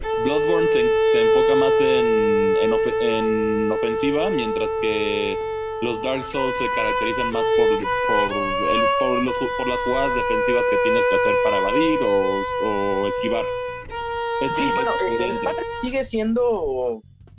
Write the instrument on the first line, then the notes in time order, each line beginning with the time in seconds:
violin
0.03 A4
6.33 B4
7.31 A4
7.83 B4
8.29 C#5
9.26 B4
13.90 A#4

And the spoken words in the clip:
Bloodborne se, se enfoca más en, en, ofe- en ofensiva, mientras que los Dark Souls se caracterizan más por, por, el, por, los, por las jugadas defensivas que tienes que hacer para evadir o, o esquivar. Este Sí, bueno, el, el parry sigue siendo